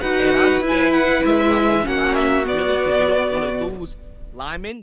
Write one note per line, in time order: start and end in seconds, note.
0.00 0.61 D#4
0.00 0.62 F#4
0.00 1.84 B4
0.00 0.61 F#5
0.61 1.22 E4
0.61 1.82 E4
0.67 0.92 G#5
0.92 1.23 F#5
1.24 1.86 G#3
1.24 1.86 E5
1.82 2.46 A#3
1.82 2.44 C#4
1.82 3.70 F#4
1.82 2.14 F#5
2.14 2.45 E5
2.44 3.66 B3
2.44 3.68 B3
2.44 3.70 D5